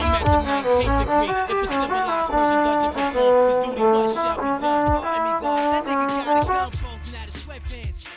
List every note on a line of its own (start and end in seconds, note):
0.00 0.21 E4
0.23 0.44 D4
0.44 0.63 C#4
0.63 0.84 B3
0.85 1.06 C#4
1.06 1.27 D4
1.27 1.48 F#4
1.48 1.68 G4
1.68 1.89 C#4
1.89 2.08 F#4
2.08 2.28 E4
2.30 2.93 D4
2.94 3.13 C#4
3.13 3.75 B3
3.77 4.15 A3
4.15 4.36 E4
4.40 4.60 C#4
4.60 5.02 D4
5.02 5.42 E4
5.42 5.84 D4
5.84 6.25 C#4
6.25 6.46 D4
6.47 6.68 F#4